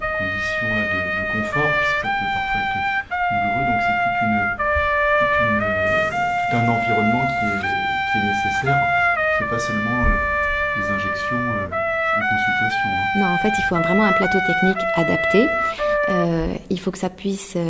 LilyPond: \new Staff \with { instrumentName = "trumpet" } { \time 4/4 \tempo 4 = 118 dis''2. d''4 | g''2 f''2~ | f''4 d''2 dis''4 | f''2. g''4~ |
g''4 f''4 dis''8 d''4.~ | d''2. e''4 | fis''4 g''2 e''4 | fis''4 e''2 d''4 | }